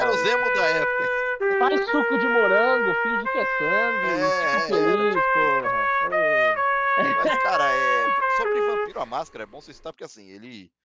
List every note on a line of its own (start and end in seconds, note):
0.00 1.40 B4
1.40 1.86 G4
1.86 3.25 A#4
3.25 4.18 C5
4.21 4.67 C#5
4.71 5.14 G#4
5.14 5.61 C5
5.63 6.10 C#5
6.11 6.55 D#5
6.55 7.26 C#5
7.28 7.51 C5
7.51 8.21 C#5
8.21 8.44 C5
8.44 8.91 G#4